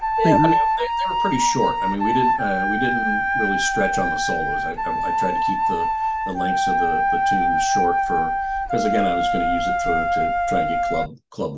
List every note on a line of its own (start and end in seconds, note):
0.00 0.77 A5
0.77 1.95 A#5
1.99 2.38 A5
2.38 4.74 G5
4.75 6.32 A5
6.32 8.68 G5
8.68 11.05 F5